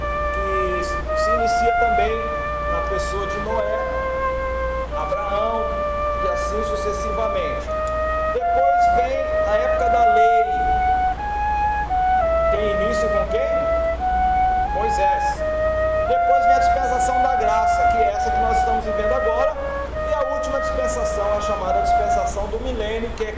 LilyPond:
\new Staff \with { instrumentName = "flute" } { \time 4/4 \tempo 4 = 86 d''4. dis''8 f''4 d''4~ | d''4 c''2 d''4~ | d''2. dis''4 | f''4 dis''4 f''4 fis''4 |
gis''4 fis''8 e''8 dis''4 e''4 | fis''4 gis''4 dis''4 f''4 | fis''4 f''4 fis''4 dis''4 | cis''8 dis''2~ dis''8 f''4 | }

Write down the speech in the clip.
que se inicia também na pessoa de Noé, Abraão e assim sucessivamente. Depois vem a época da lei. Tem início com quem? Moisés. Depois vem a dispensação da graça, que é essa que nós estamos vivendo agora, e a última dispensação a chamada dispensação do milênio, que é